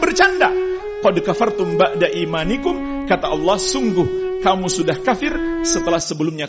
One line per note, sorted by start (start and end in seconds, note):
0.00 0.79 F#4
0.79 2.39 G#4
2.40 3.20 C#4
3.22 5.21 F#4
5.21 6.01 E4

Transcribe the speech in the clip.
bercanda. Qad kafartum ba'da imanikum, kata Allah, sungguh kamu sudah kafir setelah sebelumnya